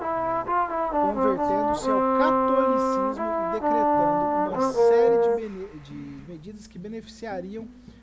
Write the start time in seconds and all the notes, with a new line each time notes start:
0.00 E4
0.46 F4
0.69 E4
0.91 D4
1.14 C4
1.36 D4
1.81 C4
3.16 E4
3.60 D4
4.54 C4
4.73 A#3